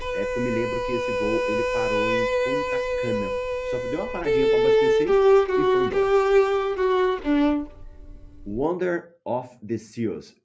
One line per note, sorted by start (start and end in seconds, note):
0.00 4.23 B4
4.24 5.06 A4
5.06 5.49 G4
5.49 5.91 F#4
5.92 6.76 G4
6.76 7.18 F#4
7.23 7.65 D4